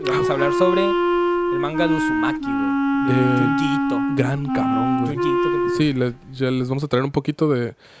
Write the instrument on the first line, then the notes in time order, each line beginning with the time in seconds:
clarinet
0.00 F#4
0.35 F4
1.70 D#4
2.40 C#4
4.43 C4
5.14 F4